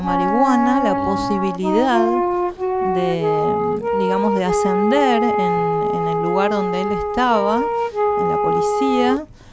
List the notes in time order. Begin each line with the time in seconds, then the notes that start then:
0.00 C#4
1.60 D#4
1.88 F4
2.55 F#4
3.16 G#4
3.79 A#4
4.42 G#4
7.28 A#4
7.91 G#4